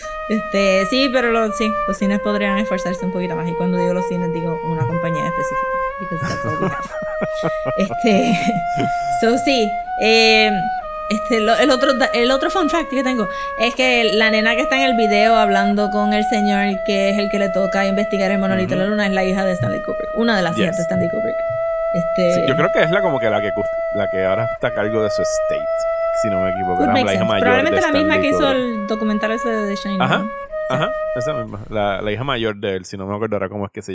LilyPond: \new Staff \with { instrumentName = "flute" } { \time 4/4 \tempo 4 = 61 dis''4. d''8 c''4 ais'4~ | ais'4 c''4 cis''4 dis''4 | f''2 fis''4 dis''4~ | dis''4 cis''4 dis''4 f''4 |
fis''4 e''2 dis''4~ | dis''4 e''2.~ | e''4 dis''4 e''4 fis''8 e''8 | dis''4 cis''2 dis''4 | }